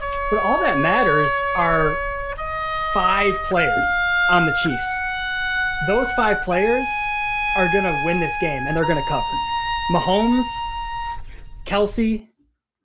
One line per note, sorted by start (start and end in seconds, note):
0.00 2.35 C#5
2.37 3.55 D#5
3.55 4.69 F5
4.69 6.45 F#5
6.50 8.82 G#5
8.82 11.17 A#5